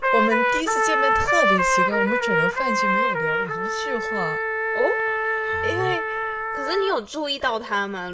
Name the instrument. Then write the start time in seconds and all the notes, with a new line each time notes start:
trumpet
0.02 C5
0.30 B4
0.66 A4
1.26 D5
1.58 C5
1.91 A#4
2.06 B4
2.20 A#4
2.55 C5
3.14 A#4
3.49 A4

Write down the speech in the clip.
我们第一次见面特别奇怪，我们整个饭局没有聊一句话，哦，因为可是你有注意到他吗？